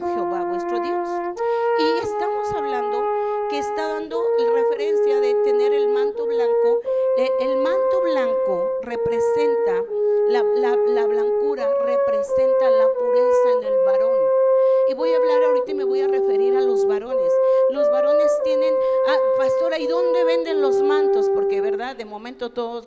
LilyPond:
\new Staff \with { instrumentName = "horn" } { \time 4/4 \tempo 4 = 88 f'2 ais'4 gis'4~ | gis'2 ais'4 gis'4~ | gis'4 ais'4 c''2~ | c''4 ais'4. gis'4.~ |
gis'4 cis''4 c''4 b'4 | c''2 b'4 g'4~ | g'4 c''4 d''4 c''4~ | c''4 b'4 g'2 | }